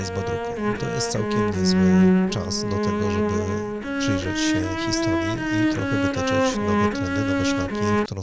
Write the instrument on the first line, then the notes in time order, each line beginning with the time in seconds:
cello
0.00 A#3
0.57 G#3
0.76 A#3
1.16 G#3
1.53 F#3
2.28 G#3
3.83 C#4
4.24 D#4
4.62 E4
5.37 D#4
5.77 C#4
6.14 C4
6.53 G#3
6.92 C#4
7.70 G#3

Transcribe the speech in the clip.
Izba Druku. To jest całkiem niezły czas do tego, żeby przyjrzeć się historii i trochę wytyczyć nowe trendy, nowe szlaki, w którą